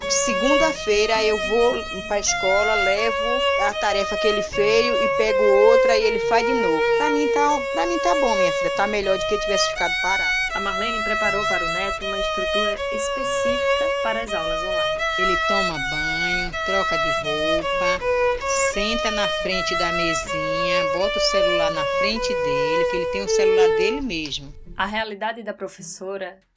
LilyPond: \new Staff \with { instrumentName = "violin" } { \time 4/4 \tempo 4 = 80 cis''4 dis''2 f''4 | cis''4 dis''4 cis''4 c''4 | ais'2 cis''2 | dis''4 fis''4 e''2 |
dis''4 cis''2 dis''4 | e''4 fis''4 e''4 dis''8 cis''8 | b'8 cis''8 dis''4 e''4 cis''4 | d''4 cis''8 b'4. a'4 | }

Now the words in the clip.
Segunda-feira eu vou para a escola, levo a tarefa que ele fez e pego outra e ele faz de novo. Para mim tá, para mim tá bom, minha filha, tá melhor do que tivesse ficado parado. A Marlene preparou para o neto uma estrutura específica para as aulas online. Ele toma banho, troca de roupa, senta na frente da mesinha, bota o celular na frente dele, que ele tem o celular dele mesmo. A realidade da professora,